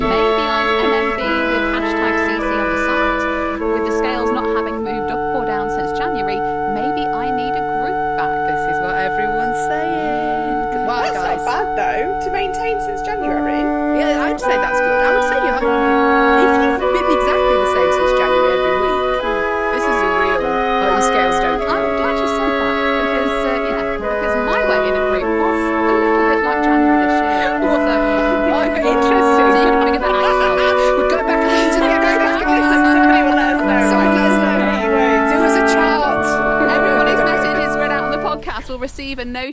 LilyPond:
<<
  \new Staff \with { instrumentName = "flute" } { \time 4/4 \tempo 4 = 50 e''2 d''4 cis''4 | fis''1~ | fis''1 | g''4 fis''4 d''4 dis''4 |
gis''4 fis''4 e''2 | dis''4 cis''4 fis''4 e''4 | fis''4 d''4 e''4 fis''4 | e''2 d''2 | }
  \new Staff \with { instrumentName = "oboe" } { \time 4/4 cis''4 b'8 a'8 b'4 a'4~ | a'1~ | a'1 | b'4 cis''4 b'2~ |
b'8 cis''8 dis''4 cis''2 | b'4 a'2 b'4 | cis''4 b'4 a'8 g'8 fis'4 | b'4 a'8 g'8 fis'2 | }
  \new Staff \with { instrumentName = "clarinet" } { \time 4/4 a'4 e'2. | d'1~ | d'1~ | d'4 cis'4 fis'2 |
gis'1~ | gis'8 fis'8 e'4 d'2 | cis'4 fis'4 e'4 d'4~ | d'4 cis'4 a2 | }
  \new Staff \with { instrumentName = "bassoon" } { \time 4/4 a4 gis2 a4 | d1~ | d2. d'4 | b4 ais4 b2 |
e'4 c'4 cis'2 | gis4 a4 d'4 gis4 | ais4 b4 cis'4 d'4 | g4 a4 d2 | }
>>